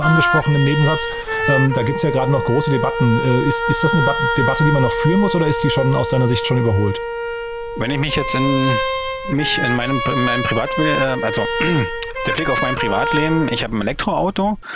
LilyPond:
\new Staff \with { instrumentName = "oboe" } { \time 4/4 \tempo 4 = 141 f'4 ais'2 a'4 | ais'1~ | ais'1~ | ais'1~ |
ais'2. c''4~ | c''2 gis'4 cis''4~ | cis''4 c''4 ais'2~ | ais'8 c''8 cis''4 ais'2 | }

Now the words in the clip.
angesprochen im Nebensatz. Ähm, da gibt es ja gerade noch große Debatten. Äh, ist, ist das eine Debatte, die man noch führen muss oder ist die schon aus deiner Sicht schon überholt? Wenn ich mich jetzt in mich in meinem, in meinem Privat, äh, also der Blick auf mein Privatleben. Ich habe ein Elektroauto